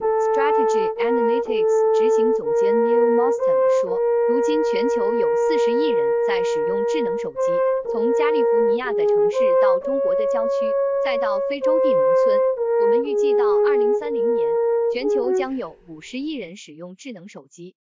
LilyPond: \new Staff \with { instrumentName = "horn" } { \time 4/4 \tempo 4 = 124 a'2 ais'4 a'4~ | a'4 ais'2 c''4 | ais'1~ | ais'2.~ ais'16 c''8.~ |
c''16 ais'2 gis'4 c''8.~ | c''16 cis''2.~ cis''8. | c''2 ais'4 gis'4~ | gis'4 ais'2 gis'8 fis'8 | }